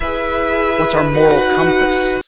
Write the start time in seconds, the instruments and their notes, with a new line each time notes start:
0.00 cello E4, viola G#4, violin B4 E5
1.11 cello D#4, viola F#4, violin F#5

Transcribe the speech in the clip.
What's our moral compass?